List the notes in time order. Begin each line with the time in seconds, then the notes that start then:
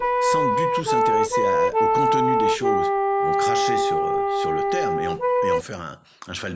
0.00 B4
0.85 A4
1.30 B4
1.71 A4
2.58 G4
5.18 B4